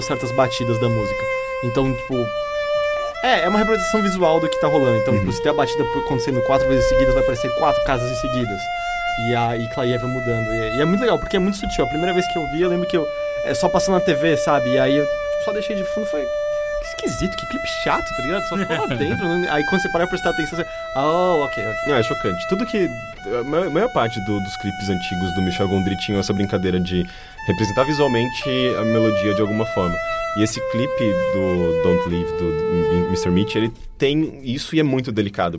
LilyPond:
\new Staff \with { instrumentName = "violin" } { \time 4/4 \tempo 4 = 57 c''2 d''4 e''4 | c''4 ais'4 c''4 d''8 dis''8 | f''4 e''2 f''4 | d''1 |
e''2 g''4 fis''8 e''8~ | e''2 fis''2~ | fis''2 a''4 d''4 | e''4 c''4 b'8 a'4. | }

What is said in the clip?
certas batidas da música. Então, tipo... É, é uma representação visual do que tá rolando. Então, Uhum. tipo, se tem a batida acontecendo quatro vezes seguidas, vai aparecer quatro casas em seguidas. E a e Clay vai mudando. E, e é muito legal, porque é muito sutil. A primeira vez que eu vi, eu lembro que eu... É só passando na TV, sabe? E aí eu tipo, só deixei de fundo e foi... Que esquisito, que clipe chato, tá ligado? Só ficou lá dentro. não- aí quando você parar pra prestar atenção, você... Oh, ok, ok. Não, é chocante. Tudo que. A ma- maior parte do- dos clipes antigos do Michel Gondry tinham essa brincadeira de representar visualmente a melodia de alguma forma. E esse clipe do Don't Leave, do Mr. Mitch, ele tem isso e é muito delicado.